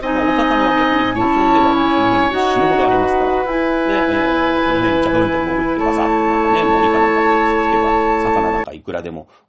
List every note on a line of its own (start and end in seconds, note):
0.00 1.15 C4
0.00 1.17 D#4
0.00 1.14 D#5
0.00 1.16 G#5
1.14 2.32 C#4
1.14 2.30 E4
1.14 2.87 C#5
1.14 1.74 A5
1.74 2.32 G#5
2.30 3.44 D#4
2.30 3.45 F#4
2.30 3.47 F#5
2.89 5.78 B4
3.44 4.60 E4
3.44 8.64 E4
3.44 5.78 G#5
4.65 5.77 E3
5.77 8.64 A3
5.77 8.64 C#5
5.77 8.64 A5